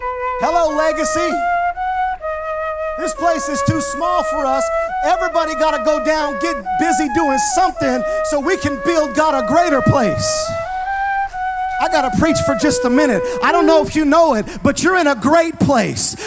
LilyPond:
\new Staff \with { instrumentName = "flute" } { \time 4/4 \tempo 4 = 138 b'4. cis''8 dis''4 f''4 | fis''4 dis''2~ dis''16 cis''8.~ | cis''4~ cis''16 dis''4 e''4 fis''8 e''16~ | e''16 dis''2 cis''4 fis''8.~ |
fis''16 gis''4 fis''8 e''8 dis''4 cis''8.~ | cis''4~ cis''16 dis''2~ dis''8. | e''8 fis''8 g''4 fis''2 | e''4 b'2 g'4 | }